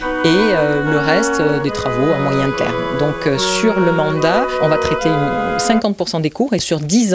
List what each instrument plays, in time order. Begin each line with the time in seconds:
0.00 bassoon B3, clarinet D#4, oboe F#4, flute B4
0.82 bassoon A#3, clarinet C#4, flute C#5
1.65 bassoon G#3, clarinet G#4, oboe B4, flute D#5
2.07 bassoon F#3
2.51 bassoon E3, flute C#5
3.32 bassoon F#3, clarinet F#4, oboe A#4
4.14 bassoon B3, oboe B4, flute D#5
4.57 bassoon A#3
4.98 bassoon G#3, clarinet G#4, flute F5